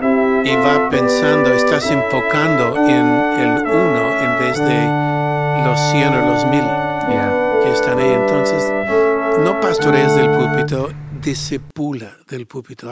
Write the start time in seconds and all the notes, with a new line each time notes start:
0.00 C4 E4 G4 E5
0.45 F4 A4
0.90 B3 G4 B4 D5
1.80 C#4 E4 A4 E5
2.73 D4 F#5
3.64 A3 C#4 E5
4.54 D3 D4 F#5
6.16 D4
6.60 C#4
7.05 B3 B4
7.50 A3
7.96 G3 E5
8.86 A3 C#4 A4
9.77 D3 A3 F#5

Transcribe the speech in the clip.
Y va pensando, estás enfocando en el uno en vez de los 100 o los 1000 Yeah. que están ahí. Entonces, no pastorees del púlpito, discipula del púlpito.